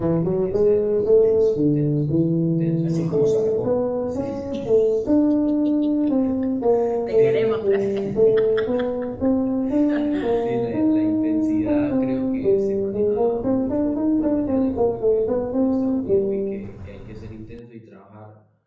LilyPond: \new Staff \with { instrumentName = "tuba" } { \time 4/4 \tempo 4 = 116 e8 fis8 gis4 a4 d4 | e2 a4 b4 | cis'4 a8. d'2 c'16~ | c'8. ais4 a4 g4 a16~ |
a8. b4 c'4 d'4 ais16~ | ais8. dis'4.~ dis'16 d'8 c'4 | g4 gis8 ais8 c'8 d'8 dis'8 d'8 | c'8 ais8 a8 b8 c'4 g4 | }